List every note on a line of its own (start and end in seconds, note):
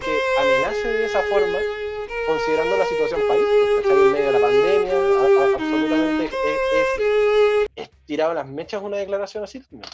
0.01 0.68 C5
0.68 2.07 G#4
2.08 3.13 A#4
3.14 3.83 G#4
3.83 4.16 G4
4.16 4.86 G#4
4.89 5.58 G4
5.58 6.28 D#4
6.31 6.98 C5
6.98 7.66 G#4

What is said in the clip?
que amenace de esa forma, considerando la situación país, pues, ¿cachai? En medio de la pandemia, a- a- absolutamente es, es, es tirado las mechas una declaración así también.